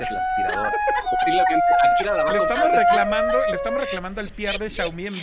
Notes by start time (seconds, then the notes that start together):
0.00 F#5
0.51 G#5
1.04 F#5
1.52 F5
2.04 D#5
2.56 F5
3.03 D#5
3.52 C#5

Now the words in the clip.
del aspirador, posiblemente Akira la va le estamos reclamando, Le estamos reclamando el PR de Xiaomi en